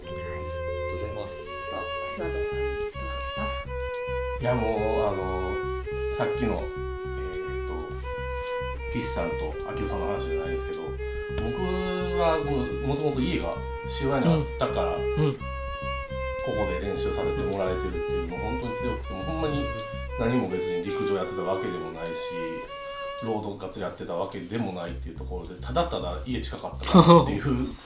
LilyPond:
\new Staff \with { instrumentName = "violin" } { \time 4/4 \tempo 4 = 82 c''2 cis''4 gis'4 | cis''4 b'4 ais'8 gis'8 fis'4 | gis'4 fis'2 b'4 | ais'4 g'2 gis'4~ |
gis'2 ais'2 | gis'4 cis''4 c''4 gis'4 | fis'8 gis'8 ais'8 b'8 cis''4. b'8 | a'8 g'8 fis'4 b'4 cis''4 | }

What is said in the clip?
はい。ありがとうございます。と柴藤さんどうでした？いやもうあのさっきのえっ、と岸さんと秋夫さんの話じゃないですけど僕はもともと家が塩屋にあったから、うんここで練習させてもらえてるっていうの本当に強くてもうほんまに何も別に陸上やってたわけでもないしロード活やってたわけでもないっていうところでただただ家近かったからっていう